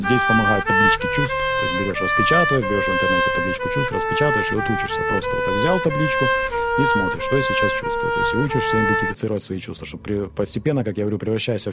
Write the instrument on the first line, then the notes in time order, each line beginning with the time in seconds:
oboe
0.02 G4
0.65 A4
0.99 B4
1.28 C5
1.94 D5
2.61 C5
3.58 B4
3.91 A4
4.56 G4
4.89 A4
5.21 B4
5.89 C5
6.50 A#4
7.18 C5
7.82 A#4
8.48 A4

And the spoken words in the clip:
Здесь помогают таблички чувств. То есть берешь, распечатываешь, берешь в интернете табличку чувств, распечатываешь и вот учишься. Просто вот так взял табличку и смотришь, что я сейчас чувствую. То есть и учишься идентифицировать свои чувства, чтобы при, постепенно, как я говорю, превращаясь в